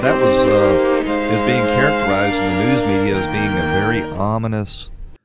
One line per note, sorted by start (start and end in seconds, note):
0.00 0.50 C4
0.00 2.06 D#4
0.00 1.05 G4
0.00 1.05 C5
0.50 1.02 A#3
1.05 2.09 G#3
1.05 2.08 C5
1.05 3.11 F5
2.06 3.10 A#3
2.06 3.10 D4
2.06 4.16 A#4
3.10 4.14 D#3
3.10 4.14 A#3
3.10 4.15 G5